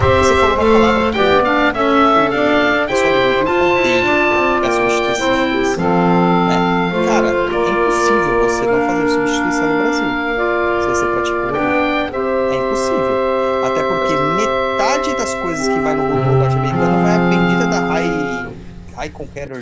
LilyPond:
<<
  \new Staff \with { instrumentName = "oboe" } { \time 4/4 \tempo 4 = 104 e''4 f''4 g''8 f''8 e''4 | f''4 g''4 a''2 | g''2 f''2~ | f''4 d''2 f''4~ |
f''1 | g''4 e''2.~ | e''1~ | e''4 f''2. | }
  \new Staff \with { instrumentName = "saxophone" } { \time 4/4 c''2 d''4 e''4 | d''4 c''2 d''4~ | d''4 c''8 g'8 a'2 | c''4 ais'2.~ |
ais'2 d''2~ | d''4 c''2.~ | c''2. g'4~ | g'4 gis'2. | }
  \new Staff \with { instrumentName = "clarinet" } { \time 4/4 g'4 a'4 g'8 d'8 a'4~ | a'4 g'4 f'2~ | f'4 e'4 c'2 | f'2. d'4~ |
d'2 f'2 | d'4 g'2.~ | g'2. c'4~ | c'1 | }
  \new Staff \with { instrumentName = "double bass" } { \time 4/4 c'4 a4 b4 cis'4 | d'4 e'4 f'8 e'8 d'8 c'8 | ais4 c'4 f2 | a4 ais2.~ |
ais1 | b4 c'2.~ | c'1 | c4 f2. | }
>>